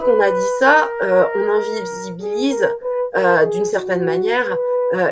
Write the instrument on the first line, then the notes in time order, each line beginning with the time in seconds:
horn
0.00 B4
0.62 A#4
2.19 G#4
2.49 A#4
2.81 B4
3.12 A#4
3.42 G#4
3.74 F#4
4.39 B4